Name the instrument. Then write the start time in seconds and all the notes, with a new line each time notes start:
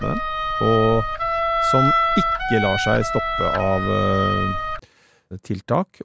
oboe
0.00 D#5
1.18 E5
2.38 F#5
3.00 E5
3.58 D#5